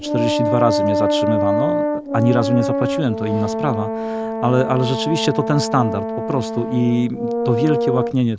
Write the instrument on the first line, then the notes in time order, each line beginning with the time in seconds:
horn
0.00 D4
2.03 C#4
3.04 A3
7.12 A#3